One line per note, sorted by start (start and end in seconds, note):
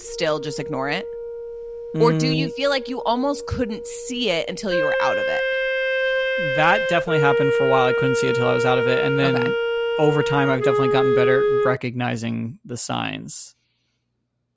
0.00 4.68 A#4
4.68 7.03 C5
7.06 10.58 A#4
10.58 11.76 G#4